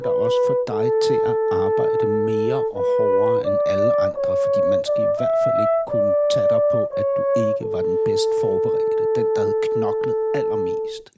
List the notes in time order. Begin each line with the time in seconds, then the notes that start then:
0.00 B4
0.68 A4
2.75 B4
3.43 D5
4.14 C#5
4.85 D5
5.18 E5
5.88 D5
6.91 C#5
7.61 A4